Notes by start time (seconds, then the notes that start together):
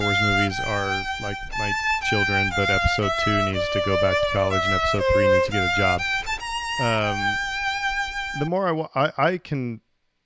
0.00 F5
0.49 G5
1.51 A5
2.01 G5
2.50 F5
3.02 E5
3.54 D5
4.50 E5
4.98 C5
5.51 F5
5.98 G5
6.26 A5
6.39 A#5
7.00 G5